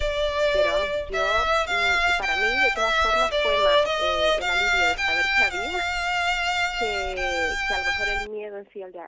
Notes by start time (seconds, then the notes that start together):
0.00 D5
1.13 E5
1.66 F5
2.22 G5
2.75 E5
3.31 D5
3.85 D#5
4.41 F5
4.97 G5
5.50 F5
7.16 G5